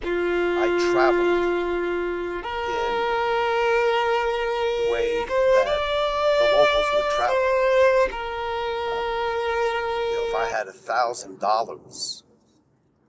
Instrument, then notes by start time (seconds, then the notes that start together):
violin
0.04 F4
2.43 A#4
5.29 C5
5.66 D5
7.27 C5
8.11 A#4